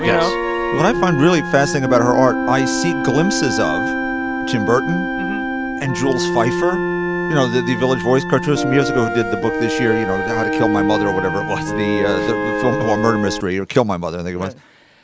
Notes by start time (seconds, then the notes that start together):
0.00 A#3 F4 C#5 A#5
0.91 F3 C5 G#5
1.79 C4 E4 G5
5.83 F3 F4 A5
8.53 D4 A#4 F5
8.96 A#3
9.41 D#4 G5
10.75 D#3
11.63 G#3 C5 G#5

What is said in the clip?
You Yes. What I find really fascinating about her art, I see glimpses of Tim Burton Mm-hmm. and Jules Feiffer. You know, the, the Village Voice cartoonist from years ago who did the book this year, you know, How to Kill My Mother or whatever it was, the uh, the, the film noir murder mystery, or Kill My Mother, I think it was.